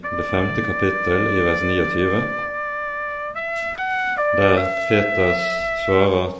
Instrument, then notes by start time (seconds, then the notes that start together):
trumpet
0.03 D5
3.34 E5
3.77 F#5
4.17 D5
4.56 E5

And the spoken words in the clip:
det femte kapittel i vers 29, der Peters svarer